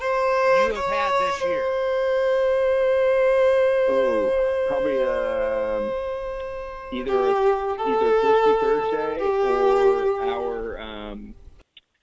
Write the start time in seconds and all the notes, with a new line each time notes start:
0.00 C5
0.75 C#5
1.40 C5
7.08 G4
7.77 A4
9.18 G4